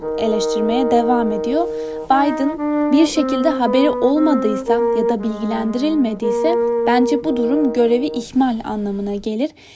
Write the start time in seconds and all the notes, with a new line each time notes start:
0.00 D#3
2.09 D#4
2.56 D4
3.14 C4
3.62 B3
4.13 C4
4.65 A#3
5.17 G#3
6.20 A#3
7.21 D#3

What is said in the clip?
eleştirmeye devam ediyor. Biden bir şekilde haberi olmadıysa ya da bilgilendirilmediyse bence bu durum görevi ihmal anlamına gelir.